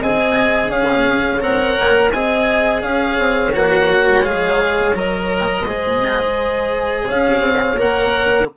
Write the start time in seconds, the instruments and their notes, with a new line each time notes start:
0.00 bassoon C4, cello G#4, horn D#5, oboe G#5
0.69 bassoon C#4, horn C#5, oboe F5
1.40 bassoon C4, cello A#4, oboe F#5
1.79 bassoon A#3
2.11 bassoon C4, cello G#4, horn D#5, oboe G#5
2.81 bassoon C#4, horn C#5, oboe F5
3.18 bassoon C4
3.52 bassoon A#3, cello F#4, oboe F#5
4.24 bassoon G#3, cello G#4, oboe F5
4.94 bassoon F#3, cello A#4, oboe D#5
5.63 bassoon G#3, cello G#4, horn C5
7.05 bassoon C#4, horn C#5, oboe F5
7.40 bassoon C4
7.77 bassoon A#3, cello A#4, oboe F#5